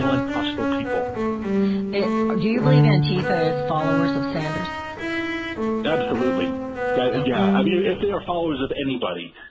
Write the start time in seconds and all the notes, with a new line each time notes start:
0.00 C#4
0.28 D4
0.57 C#4
0.84 B3
1.15 A3
1.43 G3
2.01 A3
2.61 D3
3.22 B3
3.78 C#4
4.39 D#4
4.98 E4
5.56 A3
5.86 B3
6.17 C4
6.75 B3
7.32 G3